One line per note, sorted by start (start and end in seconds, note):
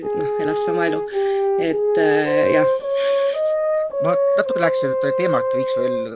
0.02 1.11 G#4
1.11 1.67 G4
1.69 2.24 G#4
2.24 2.80 C5
2.80 3.33 C#5
3.33 3.89 D#5
3.90 4.45 C#5
4.45 6.11 C5